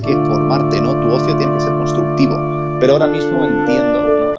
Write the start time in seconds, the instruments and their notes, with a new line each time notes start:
0.00 tuba D3, clarinet A3, saxophone F4, flute D5
2.96 clarinet D4, tuba D4, flute A4
3.30 tuba C4
3.64 tuba A#3, flute D5
4.03 tuba A3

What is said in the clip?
que formarte, ¿no? Tu ocio tiene que ser constructivo. Pero ahora mismo entiendo, ¿no?